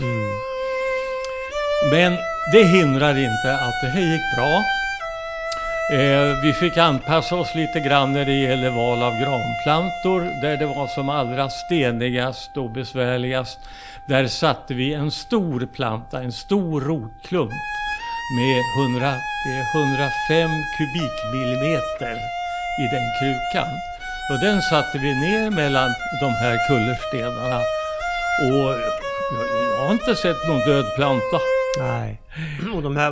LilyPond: \new Staff \with { instrumentName = "violin" } { \time 4/4 \tempo 4 = 60 c''4. d''8 e''4 fis''4 | g''4 e''2 f''4~ | f''1 | g''1~ |
g''4. gis''8 ais''4 gis''4~ | gis''4 dis''4 f''2 | fis''4 gis''8 fis''8 f''4 dis''4 | f''8 dis''8 cis''4 dis''4 c''4 | }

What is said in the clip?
Mm. Men det hindrar inte att det här gick bra. Eh, vi fick anpassa oss lite grann när det gäller val av granplantor där det var som allra stenigast och besvärligast. Där satte vi en stor planta, en stor rotklump med 100, 105 kubikmillimeter i den krukan. Och den satte vi ner mellan de här kullerstenarna. Och jag, jag har inte sett någon död planta. Nej, och de här